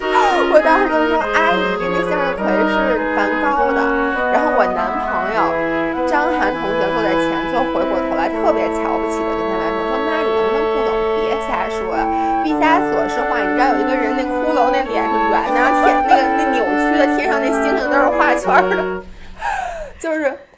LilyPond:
<<
  \new Staff \with { instrumentName = "flute" } { \time 4/4 \tempo 4 = 101 dis''2. cis''4 | dis''4 b'4 cis''4 dis''4 | e''2 fis''4 gis''4~ | gis''4 e''2.~ |
e''1 | g''4 fis''2.~ | fis''8 g''8 a''4 g''2 | fis''4 e''4 d''4 cis''4 | }
  \new Staff \with { instrumentName = "oboe" } { \time 4/4 ais'4 gis'8 ais'8 c''4 cis''8 b'8 | ais'4 gis'4 fis'2 | e'8 fis'8 gis'4 b'2~ | b'2 cis''2~ |
cis''1~ | cis''4 a'2. | b'4 cis''4 d''4 a'4~ | a'4. g'8 fis'8 gis'8 ais'4 | }
  \new Staff \with { instrumentName = "clarinet" } { \time 4/4 fis'8 f'8 dis'4 gis'2 | dis'2 cis'4 b4~ | b4 e'4. dis'8 e'4~ | e'1~ |
e'4 a'2. | e'4 d'2.~ | d'4 e'4 d'4 e'4 | d'4 cis'4 d'8 e'8 fis'4 | }
  \new Staff \with { instrumentName = "bassoon" } { \time 4/4 dis'8 cis'8 c'8 ais8 gis8 fis8 f4 | g4 gis4 ais4 b4 | gis4 e4 b4 e4~ | e4 c'4 a2~ |
a1~ | a4 d4 d'4 c'4 | b4 a4 b4 cis'4 | d'4 a4 b4 fis4 | }
>>